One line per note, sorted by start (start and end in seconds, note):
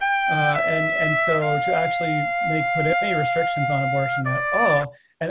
0.00 0.55 G5
0.55 1.40 E5
1.41 4.24 F5
4.24 4.82 D5